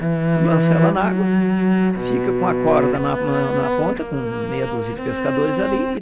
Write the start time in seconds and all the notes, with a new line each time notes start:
0.00 E3
0.95 F#3
1.95 B2
2.96 B3
3.97 A#3
4.97 C4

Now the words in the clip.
tu lança ela na água, fica com a corda na, na, na, ponta, com meia dúzia de pescadores ali, e